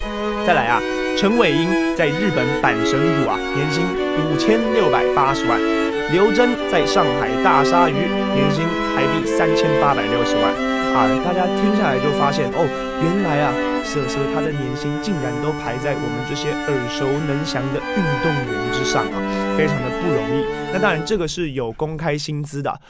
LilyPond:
<<
  \new Staff \with { instrumentName = "violin" } { \time 4/4 \tempo 4 = 91 dis''4 fis''4 gis''4 fis''4 | e''4 fis''4 d''2 | e''4 fis''4 d''4 e''4 | d''4 e''4 c''4 d''4 |
e''4 d''2 e''4~ | e''2 fis''2~ | fis''2. g''4 | fis''4 e''2 fis''4 | }
  \new Staff \with { instrumentName = "violin" } { \time 4/4 b'2.~ b'8 a'8 | gis'4 fis'2 b'4 | a'2 g'2~ | g'4 b'4 a'4 g'4~ |
g'1~ | g'4 a'2.~ | a'2. b'4 | fis'4 b'4 a'2 | }
  \new Staff \with { instrumentName = "viola" } { \time 4/4 gis'4 fis'4 e'4 dis'4 | e'4 cis'4 d'8 e'8 fis'4 | e'4 d'2 c'4 | b4 e'2 d'4 |
c'4 b2 c'4 | d'4 cis'4 d'2~ | d'1~ | d'2 cis'4 a4 | }
  \new Staff \with { instrumentName = "cello" } { \time 4/4 gis4 dis'4 e'4 b4 | cis'4 ais4 b2 | cis'4 d'4 b4 c'4 | g4 gis4 a4 b4 |
c'4 g2 c'4 | b4 a4 d2~ | d4 d'4 cis'4 b4 | a4 g4 a4 d4 | }
>>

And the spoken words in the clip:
再来啊，陈伟英在日本阪神虎啊，年薪。五千六百八十万，刘真在上海大鲨鱼年薪台币三千八百六十万啊！大家听下来就发现哦，原来啊，瑟瑟他的年薪竟然都排在我们这些耳熟能详的运动员之上啊，非常的不容易。那当然，这个是有公开薪资的。